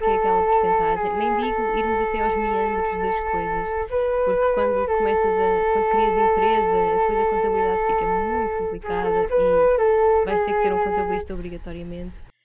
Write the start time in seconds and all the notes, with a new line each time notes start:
0.00 A4
0.95 G#4
1.42 A4
3.90 B4
4.87 A4
8.83 G#4
9.03 A4
9.30 B4
9.77 A4
10.27 G#4